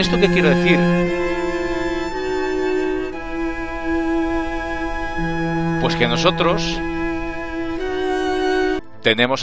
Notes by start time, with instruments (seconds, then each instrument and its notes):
0.00 cello F3, violin C5 G#5
0.06 viola F4
1.06 cello E4, violin A5
2.07 cello D#4, viola F#4, violin B4
3.12 cello E4, viola E4, violin G#5
5.17 cello E3
6.75 cello E4
7.78 cello D#4, viola F#4, violin F#5